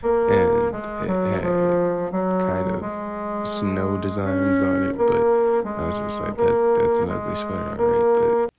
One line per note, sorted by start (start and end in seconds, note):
0.02 0.72 A#3
0.72 1.06 G#3
1.06 1.41 F#3
1.41 2.11 F3
2.11 2.80 F#3
2.80 4.22 G#3
4.23 4.93 C#4
4.97 5.63 A#3
5.63 6.34 G#3
6.36 7.07 A#3
7.07 7.77 G#3
7.77 8.47 A#3